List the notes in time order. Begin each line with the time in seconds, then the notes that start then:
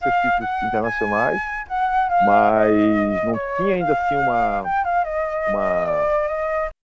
0.01 F5
0.40 F#5
0.83 G#5
1.67 F#5
2.09 F5
2.53 D#5
3.33 C#5
3.79 F5
4.64 G5
4.84 F5
5.04 D#5
5.86 D5
6.27 D#5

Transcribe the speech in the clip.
seus títulos internacionais, mas não tinha ainda assim uma uma